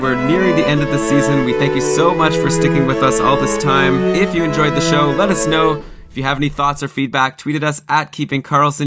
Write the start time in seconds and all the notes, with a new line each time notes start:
0.00 G#3 B3 B4 E5
0.39 D5
0.74 A3 E4 A4 C#5
1.44 D3 F#4 B4
2.17 E3 E4 G#4
2.89 A3 A4 C#5
3.28 G#3
3.62 F#3 F#4 D#5
4.36 G#3 E4 B4 E5
4.69 E3
5.07 A3 C#5
5.45 A4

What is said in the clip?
We're nearing the end of the season. We thank you so much for sticking with us all this time. If you enjoyed the show, let us know. If you have any thoughts or feedback, tweet at us at Keeping Karlsson.